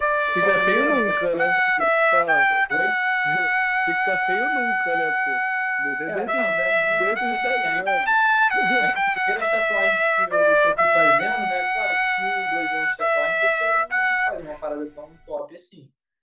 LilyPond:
\new Staff \with { instrumentName = "trumpet" } { \time 4/4 \tempo 4 = 134 d''2. fis''4 | e''4 g''4 fis''2~ | fis''1~ | fis''2 e''2 |
fis''4. g''8 a''4 fis''4 | g''8 fis''8 e''2 d''4 | e''4 fis''2.~ | fis''4 e''2 fis''4 | }